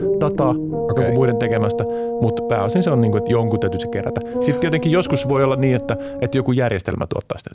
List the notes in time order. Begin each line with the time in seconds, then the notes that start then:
0.00 G3
0.35 D#3
0.72 A#3
4.32 B3
5.04 C#4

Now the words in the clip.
dataa okay. jonkun muiden tekemästä, mutta pääosin se on niin kuin, että jonkun täytyy se kerätä. Sitten tietenkin joskus voi olla niin, että, että joku järjestelmä tuottaa sitä.